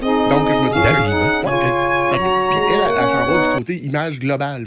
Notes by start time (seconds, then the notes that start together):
0.00 C4 D#4 G#4 D#5
0.70 C#4 F5
1.07 D#4 F#5
1.45 C#3 F4 C#5 G#5
2.15 F#3 F#4 A#5
2.53 G#3
2.86 A#3 C#4 F#5
3.27 B3 D#4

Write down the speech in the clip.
Donc, je me trouve. D'habillement? Ouais. Fait que- puis elle, elle, elle s'en va du côté image globale.